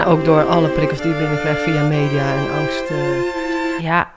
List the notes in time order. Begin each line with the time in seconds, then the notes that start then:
0.00 C4 E4 G4 C5
0.95 D4 A4 D5 F5
1.91 E4 G4 C5 G5
2.85 F4 A5
3.34 E4